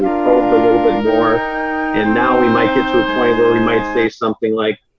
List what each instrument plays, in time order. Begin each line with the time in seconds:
0.00 bassoon D4, clarinet F4, oboe A#4, flute F5
1.02 clarinet D#4, bassoon D#4, flute G5
2.03 bassoon C4, oboe C5
3.05 bassoon G#3, flute G#5